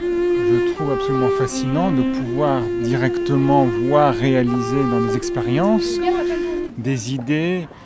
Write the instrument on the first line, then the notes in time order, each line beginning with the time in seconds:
viola
0.00 F4
0.76 G4
1.49 C4
2.25 F4
4.46 G4
5.21 F4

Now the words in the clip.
je trouve absolument fascinant de pouvoir directement voir réaliser dans des expériences des idées